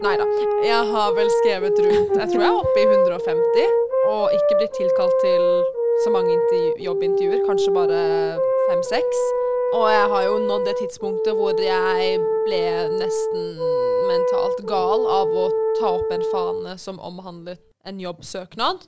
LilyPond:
\new Staff \with { instrumentName = "horn" } { \time 4/4 \tempo 4 = 115 gis'2 ais'4 gis'4 | g'16 f'8. c''4 ais'4. c''8 | d''4 c''2 ais'4~ | ais'4 g'2. |
c''4 b'2.~ | b'4 a'2.~ | a'2 b'2 | a'1 | }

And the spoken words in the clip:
Nei da. Jeg har vel skrevet rundt Jeg tror jeg er oppe i 150. Og ikke blitt tilkalt til så mange intervju- jobbintervjuer. Kanskje bare fem-seks. Og jeg har jo nådd det tidspunktet hvor jeg ble nesten mentalt gal av å ta opp en fane som omhandlet en jobbsøknad.